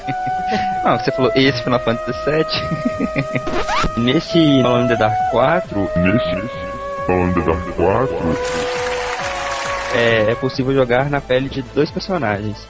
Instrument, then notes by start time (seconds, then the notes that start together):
flute
0.00 F#5
1.06 E5
1.42 D#5
4.25 E5
4.95 F#5
5.29 E5
5.69 D#5
6.35 C#5
7.77 B4
9.18 C#5